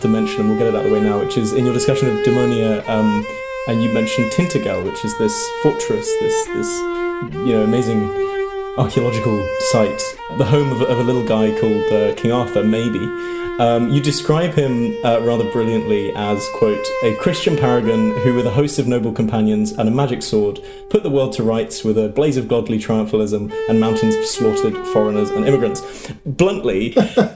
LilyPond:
\new Staff \with { instrumentName = "violin" } { \time 4/4 \tempo 4 = 74 g'2 gis'4. ais'8 | c''2 ais'4. a'8 | f'4 g'2 c''4~ | c''8 ais'4. a'4 f'4~ |
f'2 ais'2 | c''4. a'8 b'4 g'4~ | g'1~ | g'4 a'4 g'8 fis'8 g'4 | }